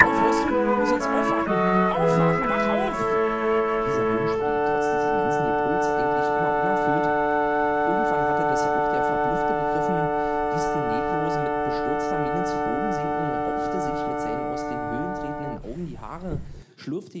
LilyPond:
<<
  \new Staff \with { instrumentName = "flute" } { \time 4/4 \tempo 4 = 123 a'4 b'4 cis''4 dis''4 | e''2 cis''2~ | cis''4 fis''2.~ | fis''1~ |
fis''1~ | fis''1~ | fis''1~ | fis''1 | }
  \new Staff \with { instrumentName = "clarinet" } { \time 4/4 e'4. d'8 cis'8 e'8 a'4 | gis'4 b'4 a'2~ | a'1~ | a'1~ |
a'1~ | a'1~ | a'1~ | a'1 | }
  \new Staff \with { instrumentName = "trombone" } { \time 4/4 cis'4 b4 e'4 fis'4 | b4 e'2.~ | e'4 d'2.~ | d'1~ |
d'1~ | d'1~ | d'1~ | d'1 | }
  \new Staff \with { instrumentName = "cello" } { \time 4/4 a4 gis4 a4 fis4 | e4 gis4 a2 | a,4 d2.~ | d1~ |
d1~ | d1~ | d1~ | d1 | }
>>